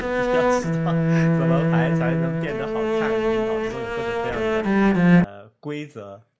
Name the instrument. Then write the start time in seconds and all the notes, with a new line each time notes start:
cello
0.00 B3
0.63 E3
2.47 A3
3.71 A#3
4.34 A3
4.64 G3
4.95 F3